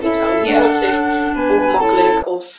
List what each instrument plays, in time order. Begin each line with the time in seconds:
0.00 tuba C#4, clarinet E4, violin A4, flute E5
0.45 tuba D4, clarinet D4, flute F#5
0.87 tuba C#4
1.34 tuba B3, violin B4, flute G#5
1.78 tuba C#4, clarinet E4, violin A4, flute A5